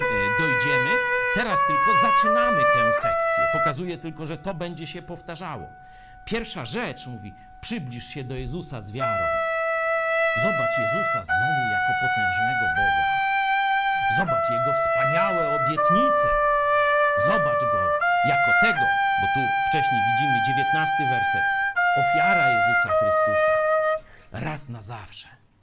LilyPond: \new Staff \with { instrumentName = "trumpet" } { \time 4/4 \tempo 4 = 80 b'2 cis''4 d''4 | e''4 fis''2.~ | fis''1 | e''2. fis''4~ |
fis''4 g''2 e''4~ | e''4 d''2. | f''4 g''2.~ | g''4 f''4. dis''4. | }